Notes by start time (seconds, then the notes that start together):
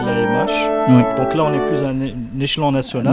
0.00 G3 D4 A#4 G5
0.45 A3 A4 E5
0.90 A2 C#4
1.16 G4
1.38 D3 A3 F#4 D5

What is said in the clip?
l'AMH. oui Donc là, on est plus à un, échelon national.